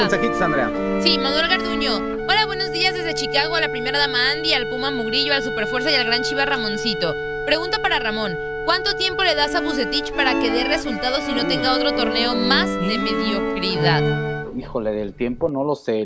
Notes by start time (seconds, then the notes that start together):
0.00 A#3 D4 F4 D5
0.37 A3
0.71 G3 A#4 E5
1.45 A3 C#4 A4
2.17 D3 D4 F#5
9.42 D4
10.11 C#4 E4 A5
10.47 G5
10.83 D4 F#5
11.22 C#4
11.57 B3 B4
11.95 A3
12.29 G3 E5
12.98 A3 C#4 A4
13.74 D3 A3 F#5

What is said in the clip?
mensajitos, Andrea. Sí, Manuel Garduño. Hola, buenos días desde Chicago a la primera dama Andy, al Puma Mugrillo, al Superfuerza y al Gran Chiva Ramoncito. Pregunta para Ramón. ¿Cuánto tiempo le das a Bucetich para que dé resultados y no tenga otro torneo más de Mm. mediocridad? Híjole, del tiempo no lo sé.